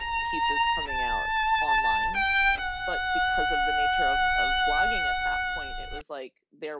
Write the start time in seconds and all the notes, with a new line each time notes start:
0.00 A#5
0.87 A5
2.14 G5
2.58 F#5